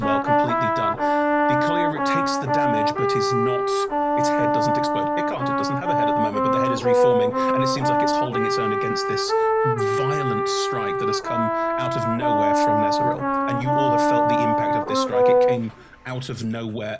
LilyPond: \new Staff \with { instrumentName = "trombone" } { \time 4/4 \tempo 4 = 123 cis'8 d'8 e'4 d'2 | cis'4 d'4 g'2 | d'2. cis'4 | d'4 c'4 b4 c'4 |
d'4 g'2 a'4 | g'2. e'4~ | e'4 d'2 cis'4 | d'2~ d'8 c'8 b4 | }